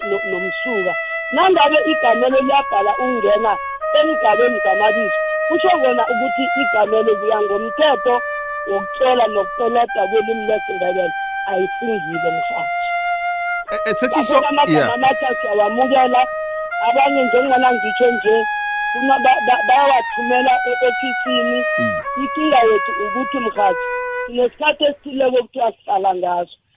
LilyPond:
\new Staff \with { instrumentName = "trumpet" } { \time 4/4 \tempo 4 = 79 e''2 dis''4 cis''4~ | cis''4 dis''2. | f''4 d''2.~ | d''4 g''2. |
f''2 dis''2~ | dis''2 f''4 fis''4 | gis''2 ais''8 gis''8 fis''4 | dis''4 cis''2 b'4 | }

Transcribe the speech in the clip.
nomsuka. Nangabe igamelo liyabhala ukungena engigabeni zamabizo kusho kona ukuthi igamelo kuya ngomthetho wokuthola nokupeleda kwelimi lesindebele. Ayisingile mhathi eh, eh, sesiso amagama amathathu awamukela. Abanye njengobana ngitsho nje bayawathumela e-ofisini. Inkinga yethu ukuthi mhathi sinesikhathi esithileko kuthiwa sihlala ngaso.